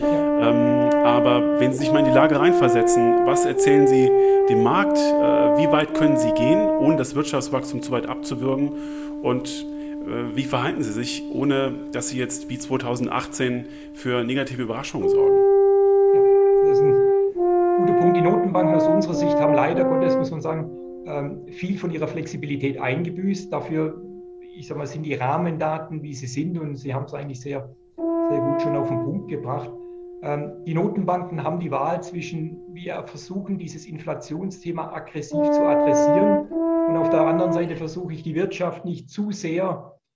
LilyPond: \new Staff \with { instrumentName = "horn" } { \time 4/4 \tempo 4 = 51 d'4. dis'8 f'4 g'4 | d'4 dis'4 d'2~ | d'1~ | d'8. g'2 f'4 dis'16~ |
dis'16 d'8 c'8 f'2~ f'8.~ | f'2.~ f'8. e'16~ | e'8. f'2.~ f'16~ | f'2 d'4 e'4 | }